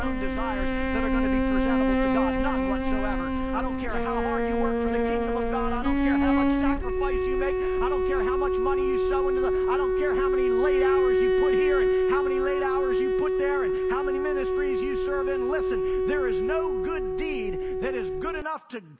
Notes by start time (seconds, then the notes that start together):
0.00 C4
3.92 A#3
5.82 C#4
6.80 F#4